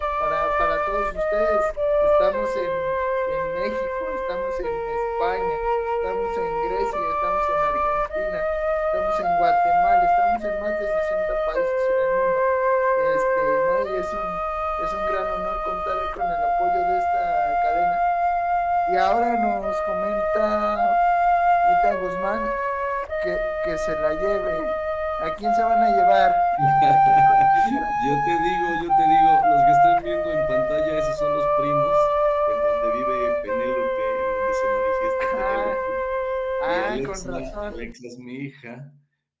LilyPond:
\new Staff \with { instrumentName = "flute" } { \time 4/4 \tempo 4 = 52 d''4 dis''8 d''8 c''2 | ais'2 d''4 dis''4 | f''4 dis''4 c''2 | dis''2 f''2~ |
f''4 dis''4 f''4 cis''4 | dis''2 f''4 g''4 | gis''4 g''8 f''8 dis''4 d''4~ | d''4 c''2. | }